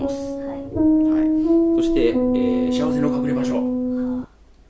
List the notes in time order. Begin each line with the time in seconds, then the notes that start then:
0.00 C#4
0.75 D#4
1.44 E4
2.12 B3